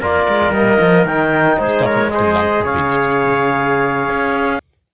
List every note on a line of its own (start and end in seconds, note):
0.00 0.27 A#3
0.00 0.54 F4
0.00 1.58 A#4
0.00 0.53 D5
0.28 0.51 G#3
0.51 0.77 G3
0.51 1.07 A#3
0.51 1.05 D#5
0.80 1.04 F3
1.04 1.57 D#3
1.04 2.10 D#4
1.04 1.58 G5
1.58 2.63 G#3
1.58 1.84 G#4
1.58 1.83 C5
1.83 2.11 A#4
1.83 2.10 C#5
2.10 4.59 G#4
2.10 2.64 C5
2.10 2.63 D#5
2.64 4.08 C#3
2.64 4.59 C#5
2.64 4.59 F5
4.08 4.59 C#4